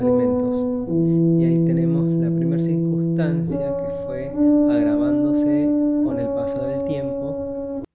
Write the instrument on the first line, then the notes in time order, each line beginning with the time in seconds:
tuba
0.00 B3
0.87 E3
3.50 C#4
4.33 D4
6.08 C#4